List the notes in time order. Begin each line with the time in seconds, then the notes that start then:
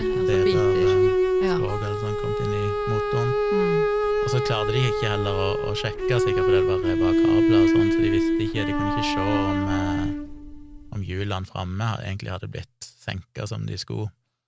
0.00 F#4
1.68 G#4
5.99 F#4
6.83 E4
8.54 D4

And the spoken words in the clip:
ja, altså biter. Ja. skrog eller sånn, kommet inn i motoren. Mm. Og så klarte de ikke heller å, å sjekke, sikkert fordi det var revet kabler og sånn, så de visste ikke, de kunne ikke se om, eh, om hjulene framme egentlig hadde blitt senka som de skulle,